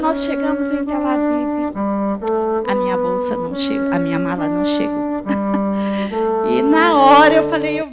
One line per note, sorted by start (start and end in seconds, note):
0.00 0.85 C#4
0.85 1.72 D4
1.74 2.17 G3
2.20 2.63 A3
2.63 3.49 B3
3.49 4.36 C#4
4.36 5.23 D4
5.25 6.10 G3
6.10 6.95 A3
6.95 7.82 D3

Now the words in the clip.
nós chegamos em Tel Aviv, a minha bolsa não chegou, a minha mala não chegou. E na hora eu falei, eu